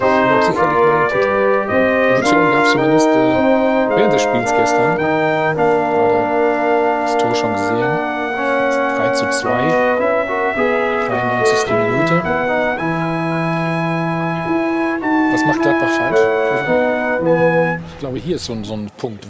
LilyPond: <<
  \new Staff \with { instrumentName = "trumpet" } { \time 4/4 \tempo 4 = 108 c''4 d''2 dis''4 | f''4 g''2 f''4~ | f''4 g''4 f''2~ | f''2 fis''2~ |
fis''4 dis''4 e''2 | dis''4 e''4 fis''4 gis''4~ | gis''2. a''4 | gis''4 fis''2 gis''4 | }
  \new Staff \with { instrumentName = "horn" } { \time 4/4 g'8 a'8 ais'4 b'4 c''4 | ais'2 c''2 | ais'1~ | ais'2. cis''4~ |
cis''4 b'4. ais'8 b'4~ | b'1~ | b'1~ | b'4 cis''4 b'2 | }
  \new Staff \with { instrumentName = "trombone" } { \time 4/4 dis'4 f'4 g'2 | f'4 dis'2. | d'4 dis'4 d'2~ | d'2. cis'4~ |
cis'4 fis'4 e'8 fis'8 gis'4 | fis'4 e'4. dis'8 e'4~ | e'2. fis'4 | e'2 dis'4 b4 | }
  \new Staff \with { instrumentName = "tuba" } { \time 4/4 c'4 ais4 g4 c'4 | d'4 dis'4 c'4 gis4 | ais4 dis4 ais2~ | ais1~ |
ais4 b4 cis'4 b4~ | b8 a8 gis8 e8 b4 e4~ | e2 e'4 dis'4 | e'4 a4 b4 e4 | }
>>